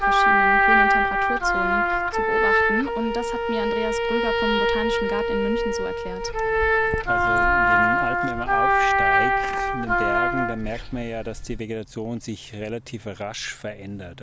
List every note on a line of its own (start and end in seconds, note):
0.00 1.40 G4
1.40 2.11 F4
2.12 2.83 A4
2.85 6.33 A#4
6.33 7.03 A4
7.06 8.45 F4
8.45 9.86 G4
9.86 10.57 F4